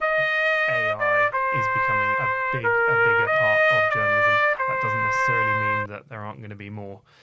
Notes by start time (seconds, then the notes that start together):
0.01 D#5
0.99 D5
1.32 C5
2.63 A#4
3.26 D#5
3.90 D5
4.58 C5